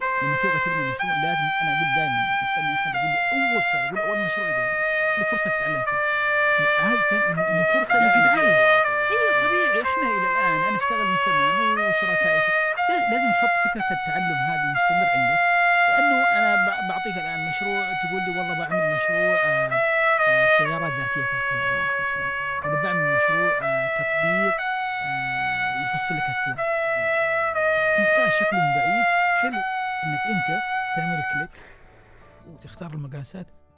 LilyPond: \new Staff \with { instrumentName = "trumpet" } { \time 4/4 \tempo 4 = 61 c''4 g''2 f''4 | dis''2 d''4. dis''8 | f''8 dis''8 d''4 c''4 cis''4 | dis''4 f''4 fis''4 f''4~ |
f''4 fis''2 dis''4 | e''8 dis''8 cis''2 d''4 | e''4 fis''2 e''4 | dis''4 f''4 fis''2 | }